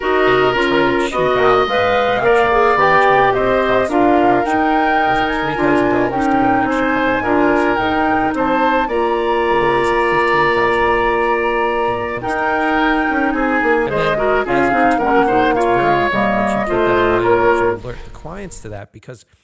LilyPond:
<<
  \new Staff \with { instrumentName = "flute" } { \time 4/4 \tempo 4 = 108 dis''4 ais'4 dis''4 f''4~ | f''4 g''4 dis''4 f''4 | g''4. gis''4. g''4 | gis''2 g''4 a''4 |
ais''1~ | ais''2 g''2 | gis''4 dis''4 f''4 fis''4 | f''4 dis''2 cis''4 | }
  \new Staff \with { instrumentName = "oboe" } { \time 4/4 ais'2 dis''2 | d''2 c''4 ais'4~ | ais'1 | c''4 ais'2 c''4 |
d''1~ | d''2 ais'2 | gis'4 c''8 ais'8 gis'4 ais'8 c''8 | cis''2 c''4 ais'4 | }
  \new Staff \with { instrumentName = "clarinet" } { \time 4/4 fis'4 f'4 fis'4 b'4 | ais'8 gis'8 g'2 f'4 | dis'2 f'4 dis'4~ | dis'4 f'4 dis'2 |
f'1~ | f'2 dis'2~ | dis'4 gis'8 fis'8 f'8 dis'8 cis'8 dis'8 | f'4 ais4 f'2 | }
  \new Staff \with { instrumentName = "bassoon" } { \time 4/4 dis'4 cis'4 b8 ais8 gis4 | ais4 b4 c'4 d'4 | dis'2 d'4 cis'4 | c'4 d'4 dis'4 c'4 |
ais1~ | ais2 dis'4. cis'8 | c'8 ais8 gis4 cis'8 c'8 ais4~ | ais8 gis8 g4 a4 ais4 | }
>>